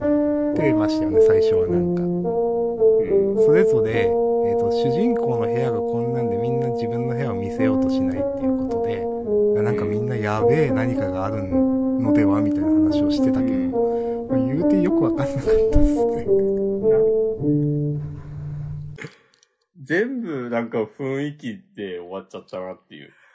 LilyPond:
\new Staff \with { instrumentName = "tuba" } { \time 4/4 \tempo 4 = 107 d'4 dis'4 a4 f4 | ais4 a8 g8 a4 ais4~ | ais1~ | ais4. c'4 cis'8 c'8 ais8~ |
ais8 gis2 ais8 c'8 cis'8~ | cis'8 c'4 d'4 dis'8 d'8 c'8~ | c'8 ais4 c'8 d'8 e'8 cis'8 a8 | d'8 ais8 g4 a4 d4 | }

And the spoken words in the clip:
てましたよね、最初はなんか。うん。それぞれ、えっ、と、主人公の部屋がこんなんでみんな自分の部屋を見せようとしないっていうことで、あなんかみんなやべえ何かがあるのではみたいな話をしてたけど、うんまあ言うてよくわかんなかったっすね。なん、全部なんか雰囲気で終わっちゃったなっていう。